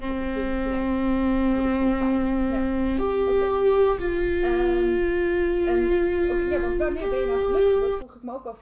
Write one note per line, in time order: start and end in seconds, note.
0.00 2.99 C4
2.99 3.99 G4
3.99 6.99 F4
7.00 8.00 G4